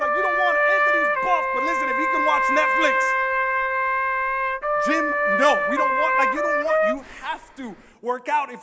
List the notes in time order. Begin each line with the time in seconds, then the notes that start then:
0.00 D5
1.15 C5
4.62 D5
5.76 C5
6.35 D5
6.67 D#5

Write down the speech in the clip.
Like, you don't want Anthony's buff, but listen, if he can watch Netflix, Jim, no, we don't want, like, you don't want, you have to work out if